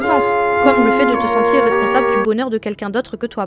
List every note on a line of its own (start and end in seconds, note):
0.00 0.57 C#4
0.00 1.70 F4
0.00 1.13 G#4
0.00 1.13 F5
0.62 1.16 C4
1.13 2.25 A#3
1.13 2.25 A#4
1.13 2.25 C#5
1.70 2.25 G4